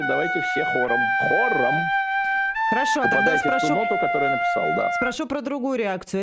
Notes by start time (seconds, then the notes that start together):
0.00 F#5
0.87 G5
2.54 A5
3.01 G5
3.42 F5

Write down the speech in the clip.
Давайте все хором. Хором. Хорошо, тогда спрошу... В ту ноту, которую я написал, да. Спрошу про другую реакцию.